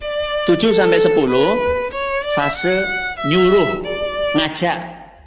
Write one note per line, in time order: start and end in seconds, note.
0.01 0.64 D5
0.66 1.26 A4
1.26 1.90 B4
1.91 2.23 C#5
2.23 2.39 D5
2.39 2.54 E5
2.54 3.16 F#5
3.16 3.80 E5
3.84 4.46 D5